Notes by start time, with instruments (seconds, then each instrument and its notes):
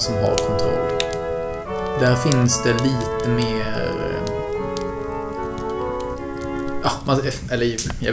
0.00 bassoon E3, trombone B3, violin G#4, flute E5
1.64 bassoon F#3, trombone F#4, violin A4, flute D5
2.07 bassoon G#3, violin B4
2.46 bassoon A3, trombone E4, violin C#5, flute C#5
2.89 violin A4
3.71 bassoon E3, violin G#4, flute B4
4.10 trombone D#4
4.53 bassoon F#3, trombone C#4, flute A4
4.94 bassoon G#3
5.34 bassoon A3, violin F#4
5.76 bassoon B3
6.16 bassoon C#4, violin F4, flute G#4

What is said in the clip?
som har kontroll. Där finns det lite mer... Ja, eller jag